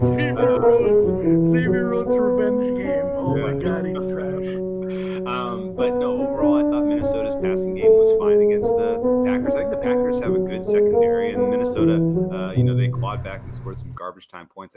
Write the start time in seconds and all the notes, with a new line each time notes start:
0.00 B2
0.38 B3
0.61 A#3
0.83 G#3
1.04 F#3
1.23 E3
1.65 F#3
2.05 B3
2.84 C#4
3.26 C#3
3.63 F#3
5.78 B3
6.17 C#4
6.39 D4
7.00 C#4
7.40 F#3
7.81 A3
8.20 G#3
8.62 A#3
9.02 B3
9.44 C#4
9.83 B3
10.25 F#3
10.65 G#3
10.92 A#3
11.35 B3
11.77 E3
12.14 F#3
12.55 B2